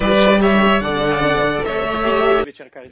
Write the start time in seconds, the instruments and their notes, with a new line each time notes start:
0.00 cello G3, viola G4, violin B4 D5
0.41 violin C#5 E5
0.79 cello D3, viola A4, violin D5 F#5
1.65 cello A3, violin C#5 E5
2.03 viola G4